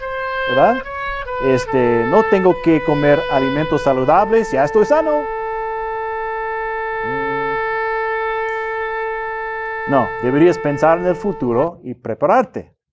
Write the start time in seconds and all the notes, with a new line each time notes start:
0.00 C5
0.83 C#5
1.25 B4
1.66 A4
2.48 B4
4.16 A4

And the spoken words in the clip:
¿verdad? Este, no tengo que comer alimentos saludables, ya estoy sano. Mm. No, deberías pensar en el futuro y prepararte,